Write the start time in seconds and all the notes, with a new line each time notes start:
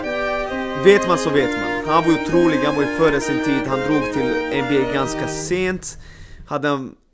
0.00 B3 G4 D5 G5
0.46 C4 C5 D#5
0.91 G#4
1.36 D4 F4 A#4 F5
1.83 D#4 G5
2.04 D4
2.27 C4 C5 G#5
2.75 D4 F4 A#4
3.20 D#4 G5
3.42 D4
3.67 G#3 D#4 C5 F5
3.90 G5
4.01 G#5
4.12 A#3 A#4 G5
4.57 D4 F5
4.79 D#5
5.00 D#3 G4